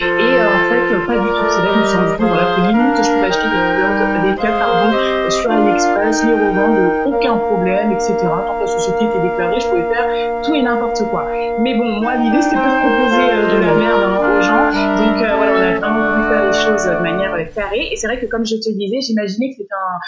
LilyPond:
<<
  \new Staff \with { instrumentName = "flute" } { \time 4/4 \tempo 4 = 110 c''2 d''4 dis''4 | f''2 g''2 | f''4 dis''4 f''4 g''4~ | g''4 f''2.~ |
f''1~ | f''2 g''2 | f''8 dis''8 d''2 e''4~ | e''4 d''2. | }
  \new Staff \with { instrumentName = "oboe" } { \time 4/4 a'2 ais'2 | c''4 ais'2. | c''2 ais'2~ | ais'1~ |
ais'1~ | ais'2. c''4~ | c''4 ais'4 f'4 ais'4 | a'4 fis'2. | }
  \new Staff \with { instrumentName = "clarinet" } { \time 4/4 f'2. g'4 | gis'4 d'4 dis'2 | gis'4 g'4 f'4 dis'4~ | dis'4 d'2.~ |
d'1~ | d'2 dis'2 | f'2 d'2 | cis'4 a2. | }
  \new Staff \with { instrumentName = "bassoon" } { \time 4/4 f2 ais8 a8 g4 | f4 ais4 dis8 f8 g4 | gis8 ais8 c'4 d'4 dis'4 | dis4 ais2.~ |
ais1~ | ais2 dis'8 d'8 c'8 ais8 | a4 ais4. a8 g4 | a4 d2. | }
>>